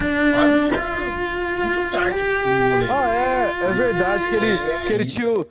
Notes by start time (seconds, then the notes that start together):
0.00 D4
0.74 F4
2.11 G4
2.82 F4